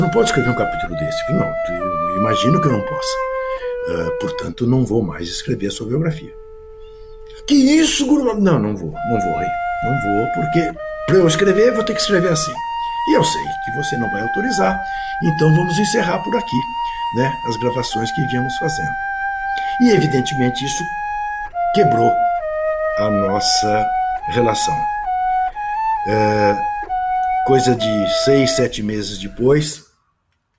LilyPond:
\new Staff \with { instrumentName = "flute" } { \time 4/4 \tempo 4 = 67 f''4 e''4 d''4 c''4 | b'4 a'2.~ | a'2 f''2 | dis''2 ais''4 g''4~ |
g''4 gis''4 ais''2 | g''2. gis''4 | f''4 dis''4 fis''4 gis''4 | fis''8 gis''16 a''16 gis''4 fis''4 e''4 | }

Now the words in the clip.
não pode escrever um capítulo desse. Eu não, eu imagino que eu não possa. Uh, portanto, não vou mais escrever a sua biografia. Que isso, Grumor? Não, não vou, não vou, rei. Não vou, porque para eu escrever, vou ter que escrever assim. E eu sei que você não vai autorizar, então vamos encerrar por aqui né, as gravações que viemos fazendo. E, evidentemente, isso quebrou a nossa relação. É, coisa de seis, sete meses depois,